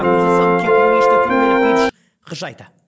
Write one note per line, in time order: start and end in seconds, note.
0.00 0.64 F3
0.00 0.63 C4
0.00 0.64 A4
0.00 1.29 F5
0.64 1.27 A3
0.64 1.60 F4
0.64 1.28 C5
1.28 1.89 C4
1.28 1.89 A#4
1.28 1.89 G5
1.61 1.89 E4